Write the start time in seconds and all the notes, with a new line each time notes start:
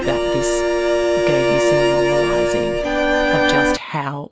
0.00 A#3 F4 D5 A#5
2.83 B3 D4 G5